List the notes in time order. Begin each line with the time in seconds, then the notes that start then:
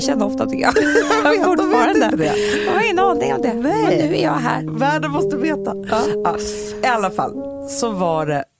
0.00 C4
0.76 D4
1.47 D#4
2.22 G#3
2.96 A#3
3.66 D#3
5.15 G3
5.88 G#3
7.34 C#4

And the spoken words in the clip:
känna ofta tycker jag. Jag vet, de vet Fortfarande. inte det. Jag har ingen aning om det. Nej. Men nu är jag här. Världen måste veta. Ja. Ja, I alla fall så var det